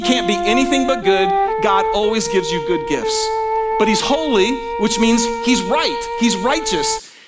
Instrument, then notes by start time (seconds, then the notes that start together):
flute
0.00 F4
1.02 G4
1.47 A4
2.01 A#4
3.00 A4
4.00 A#4
6.50 A4